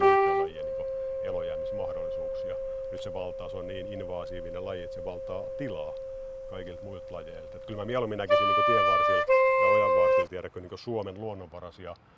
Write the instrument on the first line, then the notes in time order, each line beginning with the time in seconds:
saxophone
0.00 G4
0.48 C5
8.28 D5
9.27 C5